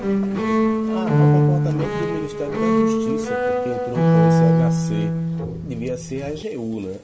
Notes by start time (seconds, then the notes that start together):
0.00 G3
0.37 A3
1.08 D3
1.82 G#3
2.55 A3
3.24 B3
3.95 E3